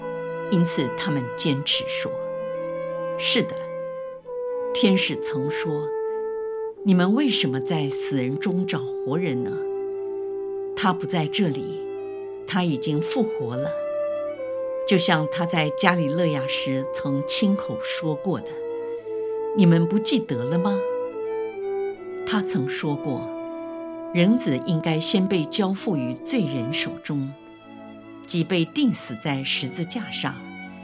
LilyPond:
\new Staff \with { instrumentName = "horn" } { \time 4/4 \tempo 4 = 71 b'2 c''2~ | c''4 b'4 a'2 | g'1~ | g'2. a'4 |
d''4 c''2.~ | c''4.~ c''16 ais'8. a'4. | b'4 a'8 g'8 fis'4 e'4~ | e'2~ e'8 dis'8 e'4 | }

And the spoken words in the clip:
因此他们坚持说：“是的，天使曾说。”你们为什么在死人中找活人呢？他不在这里，他已经复活了，就像他在加里勒亚时曾亲口说过的。你们不记得了吗？他曾说过，人子应该先被交付于罪人手中，即被钉死在十字架上，